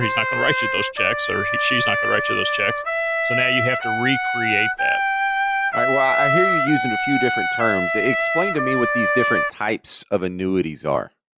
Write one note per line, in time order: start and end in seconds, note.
0.00 0.94 C5
0.96 2.85 D5
2.85 3.80 E5
3.81 4.76 F#5
4.77 5.72 G5
5.72 6.66 E5
6.66 7.59 F#5
7.59 8.55 E5
8.57 9.50 D5